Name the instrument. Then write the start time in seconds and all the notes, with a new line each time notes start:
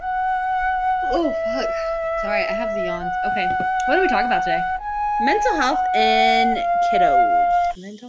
flute
0.00 F#5
1.21 E5
2.99 F#5
4.78 G#5
5.69 F#5
6.54 F5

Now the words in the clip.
Oh fuck. Sorry, I have the yawns. Okay. What are we talking about today? Mental health in kiddos. Mental